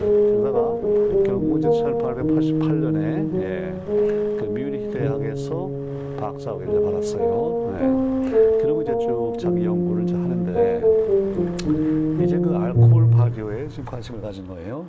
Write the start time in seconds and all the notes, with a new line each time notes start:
0.00 G#3
0.53 A#3
0.82 G#3
1.11 G3
1.38 D#3
1.63 A#3
2.20 D#3
3.31 F#3
3.86 G#3
4.99 C#3
6.66 G#3
7.18 A#3
7.79 C4
8.31 A3
8.86 A#3
9.41 F3
10.54 A#3
10.80 A3
11.07 G3
11.36 F3
11.64 D#3
12.17 F3
12.74 A#2